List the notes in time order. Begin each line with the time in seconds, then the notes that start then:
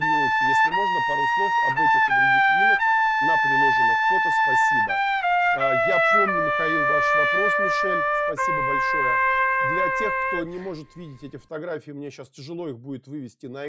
0.00 A5
0.70 A#5
1.75 A5
2.09 G5
2.79 A5
4.88 G5
5.22 F5
5.59 E5
6.26 D5
8.37 C5